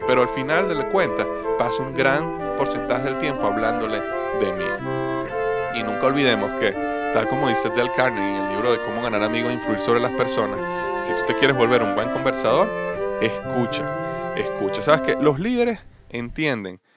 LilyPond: <<
  \new Staff \with { instrumentName = "flute" } { \time 4/4 \tempo 4 = 125 c''4 e''4 d''4 c''4 | b'4 d''4 e''4 f''4 | e''4 d''4 c''4 f''4~ | f''4 e''4 f''4 g''4 |
a''2 ais''2~ | ais''2 a''2 | g''8 f''8 e''4 d''2 | e''2 d''4 e''4 | }
  \new Staff \with { instrumentName = "saxophone" } { \time 4/4 a'4 b'8 a'8 b'4 a'4 | g'2. d''4~ | d''8 c''4 b'8 g'4 c''4 | d''4. c''8 d''4 c''4~ |
c''4 d''2 dis''4 | d''4 c''2. | d''4. c''4. b'4 | c''2~ c''8 b'8 c''4 | }
  \new Staff \with { instrumentName = "cello" } { \time 4/4 e'1~ | e'4 d'4. c'4 b8 | g'4. f'8 e'4 a'4 | g'2 a'4 g'4 |
f'2. g'4~ | g'2 f'4. e'8 | d'4 e'8 g'8 a'4 g'4~ | g'1 | }
  \new Staff \with { instrumentName = "tuba" } { \time 4/4 a4 gis2 a4 | e4 b4 c'4 d'4 | e'8 f'8 g'8 g8 c4 a4 | b4 c'4 d'4 e'4 |
f'4 d'4 ais4 dis'4 | d'4 c'4 f8 g8 a4 | b4 c'4 f4 g4 | c8 d8 e8 f8 g4 c'4 | }
>>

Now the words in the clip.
Pero al final de la cuenta, paso un gran porcentaje del tiempo hablándole de mí. Y nunca olvidemos que, tal como dice Del Carnegie en el libro de cómo ganar amigos e influir sobre las personas, si tú te quieres volver un buen conversador, escucha, escucha. Sabes que los líderes entienden,